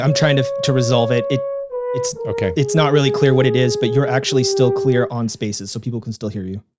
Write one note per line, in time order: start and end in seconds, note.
0.00 1.70 C#5
1.70 2.13 B4
2.15 2.56 A#4
2.56 4.26 G#4
4.26 5.12 G4